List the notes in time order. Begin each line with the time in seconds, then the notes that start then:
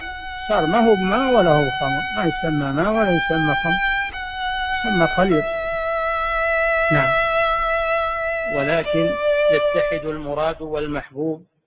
0.00 F#5
2.93 G5
4.12 F#5
5.30 E5
8.84 D5